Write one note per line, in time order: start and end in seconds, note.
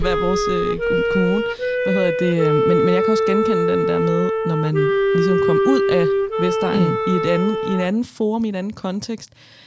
0.01 0.77 G#4
0.77 1.56 A#4
1.58 2.36 B4
2.36 4.73 A4
4.73 6.29 G4
6.29 7.87 A4